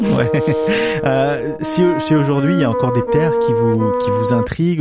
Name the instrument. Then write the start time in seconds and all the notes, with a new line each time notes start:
bassoon
0.00 D#3
1.59 D#4
2.32 C#4
2.69 B3
3.06 A#3
3.77 B3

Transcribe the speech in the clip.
Ouais. Euh, si si aujourd'hui il y a encore des terres qui vous qui vous intriguent,